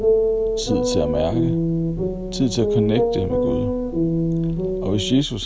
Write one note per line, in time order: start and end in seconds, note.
0.00 0.65 A3
0.67 1.31 B3
1.31 1.97 E3
1.97 2.60 F#3
2.60 2.93 G#3
2.96 3.28 A#3
3.29 3.92 B3
3.92 4.57 E3
4.57 5.21 F#3